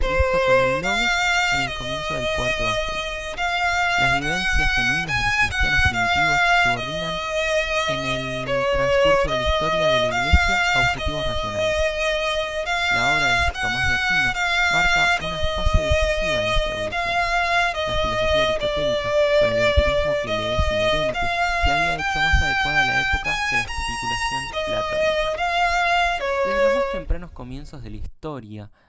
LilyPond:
\new Staff \with { instrumentName = "violin" } { \time 4/4 \tempo 4 = 71 c''4 f''4 dis''2 | f''4 fis''4 gis''8 fis''8 f''4 | dis''2 cis''4 dis''4 | f''4 dis''2 f''4 |
fis''4 f''4 dis''2 | f''4 dis''4 d''2 | dis''4 f''4 g''4. gis''8 | ais''4 dis''4 f''4 cis''4 | }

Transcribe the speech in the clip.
Cristo con el Logos en el comienzo del cuarto Evangelio. Las vivencias genuinas de los cristianos primitivos se subordinan en el transcurso de la historia de la Iglesia a objetivos racionales. La obra de Tomás de Aquino marca una fase decisiva en esta evolución. La filosofía aristotélica, con el empirismo que le es inherente, se había hecho más adecuada a la época que la especulación platónica. Desde los más tempranos comienzos de la historia